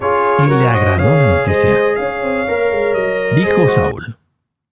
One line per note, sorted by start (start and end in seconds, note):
0.00 0.48 C#4
0.00 0.49 F4
0.00 0.47 G#4
0.00 0.73 C#5
0.47 0.97 F#3
0.47 0.99 F#4
0.47 0.72 A#4
0.73 0.97 C5
0.73 0.98 D#5
0.97 1.47 C#3
0.97 2.46 G#4
0.97 1.46 C#5
0.97 1.47 F5
1.46 1.97 G#3
1.46 1.95 C5
1.46 1.95 D#5
1.95 2.22 C#4
1.95 3.43 C#5
1.95 2.94 F5
2.22 2.46 C4
2.47 2.71 A#3
2.47 3.43 A#4
2.71 2.94 G#3
2.94 3.43 F#3
2.94 3.91 D#5
3.43 3.91 G#3
3.43 3.67 G#4
3.43 3.91 C5
3.67 3.91 F#4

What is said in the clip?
y le agradó la noticia. Dijo Saúl,